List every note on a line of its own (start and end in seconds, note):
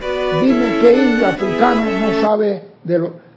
0.00 0.47 B3
0.00 0.46 F#4
0.00 0.45 B4
0.00 0.46 D5
0.45 0.93 C#4
0.45 0.91 E4
0.45 1.36 A4
0.45 0.93 E5
0.91 1.14 D4
0.91 1.38 D4
0.91 1.37 F#5
1.15 1.37 C#4
1.37 1.82 B3
1.37 1.83 E4
1.37 1.84 G#4
1.37 2.27 E5
1.83 2.27 A3
1.83 2.27 C#4
1.83 2.27 A4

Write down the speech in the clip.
Dime qué indio africano no sabe de lo...